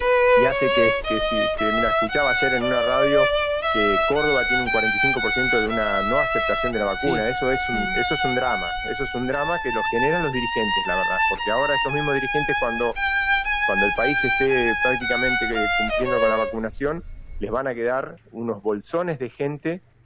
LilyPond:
\new Staff \with { instrumentName = "violin" } { \time 4/4 \tempo 4 = 116 b'4 cis''4 dis''4 e''4 | fis''4 d''2 e''4 | fis''4 g''4 fis''4 e''4~ | e''4 fis''2.~ |
fis''2 a''2 | ais''4 a''4 ais''4 gis''4~ | gis''4 g''4 gis''4 g''4 | gis''4 fis''4 f''8. dis''16 cis''4 | }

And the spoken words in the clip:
y hace que, que, si- que, mira, escuchaba ayer en una radio que Córdoba tiene un 45% de una no aceptación de la vacuna. Sí. Eso es un Sí. eso es un drama. Eso es un drama que lo generan los dirigentes, la verdad, porque ahora esos mismos dirigentes cuando cuando el país esté prácticamente cumpliendo con la vacunación, les van a quedar unos bolsones de gente